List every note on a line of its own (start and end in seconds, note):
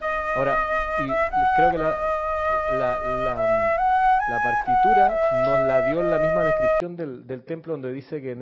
0.00 1.08 D#5
1.08 1.29 E5
1.30 1.73 F#5
1.74 3.36 D#5
3.36 3.77 E5
3.77 4.19 F#5
4.19 4.62 G#5
4.65 5.08 F#5
5.08 5.95 E5
5.95 6.80 D#5